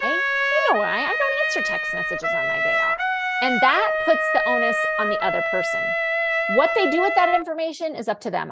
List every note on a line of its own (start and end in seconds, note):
0.00 0.73 C#5
0.73 2.21 D#5
2.22 2.96 E5
2.98 3.72 F#5
3.74 5.20 D#5
5.20 7.42 E5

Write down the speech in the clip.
You know why? I don't answer text messages on my day off. And that puts the onus on the other person. What they do with that information is up to them.